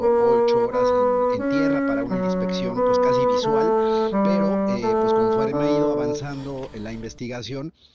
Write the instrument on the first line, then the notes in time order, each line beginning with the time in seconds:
bassoon
0.00 A#3
0.70 B3
1.37 C#4
2.09 F#3
2.74 B3
3.42 A3
4.11 G3
4.81 A3
5.50 D3